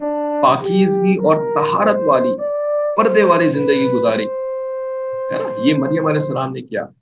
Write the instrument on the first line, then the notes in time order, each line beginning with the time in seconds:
horn
0.00 D4
0.60 G4
1.18 A#4
1.80 C5
2.38 D5
2.97 C5
3.53 B4
4.11 C5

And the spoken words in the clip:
پاکیزگی اور تہارت والی، پردے والی زندگی گزاری، ہے نا؟ یہ مریم علیہ السلام نے کیا۔